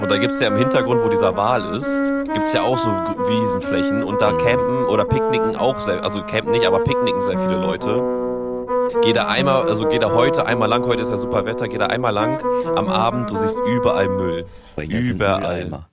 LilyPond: \new Staff \with { instrumentName = "bassoon" } { \time 4/4 \tempo 4 = 133 cis'4 c'4 ais4 gis4 | cis'4 dis'4 e'4 b4 | cis'4 b2~ b16 a8.~ | a16 gis2 ais4 b8.~ |
b16 fis4 b,2 b8 ais16~ | ais16 gis8 fis8 e8 dis8 e4 b,8.~ | b,2. dis'8 b8 | e8 fis8 gis8 a8 b2 | }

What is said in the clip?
und da gibt's ja im Hintergrund, wo dieser Wal ist, gibt's ja auch so Wiesenflächen und da Mhm. campen oder picknicken auch sehr, also campen nicht, aber picknicken sehr viele Leute. Geh da einmal, also geh da heute einmal lang, heute ist ja super Wetter, geh da einmal lang am Abend, du siehst überall Müll. Vor allem, Überall.